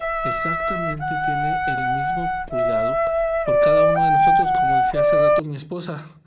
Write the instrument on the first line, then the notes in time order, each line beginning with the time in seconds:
flute
0.00 E5
0.99 F#5
2.49 E5
3.46 D5
3.95 G5
4.43 F#5
4.93 D5